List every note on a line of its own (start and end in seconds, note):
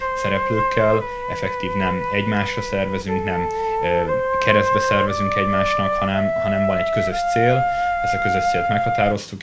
0.00 1.00 C5
1.00 3.03 B4
3.07 4.07 A4
4.07 5.07 C5
5.07 6.09 D5
6.12 7.10 E5
7.10 9.14 F5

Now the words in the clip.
szereplőkkel, effektív nem egymásra szervezünk, nem keresztbe szervezünk egymásnak, hanem, hanem van egy közös cél, ezt a közös célt meghatároztuk,